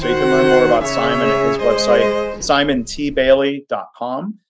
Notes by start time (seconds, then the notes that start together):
0.00 D#3 F#4 C5 F#5
0.79 C#3 G#4 C#5 E5
1.58 G#3 C5 D#5